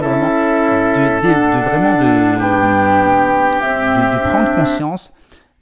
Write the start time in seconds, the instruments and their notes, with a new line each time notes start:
0.00 bassoon C#4, clarinet E4, oboe A4, flute E5
1.21 bassoon D4, clarinet D4, flute F#5
2.38 bassoon B3, oboe G4, flute G5
3.60 clarinet C4, bassoon C4, flute E5
4.21 clarinet D4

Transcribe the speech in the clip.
vraiment de, vraiment de, de prendre conscience